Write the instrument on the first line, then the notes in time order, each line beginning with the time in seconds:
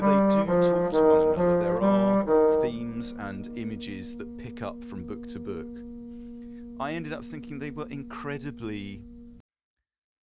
bassoon
0.00 G3
0.46 F3
0.90 D#3
1.35 F3
1.80 G3
2.25 D#3
2.69 A#3